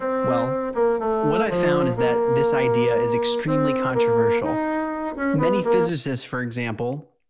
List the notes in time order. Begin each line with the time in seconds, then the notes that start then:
0.00 C4
0.74 A#3
0.99 A3
1.48 F3
1.96 A#3
3.46 C4
3.93 A#3
4.42 D#4
5.16 C#4
5.37 B3
5.63 A#3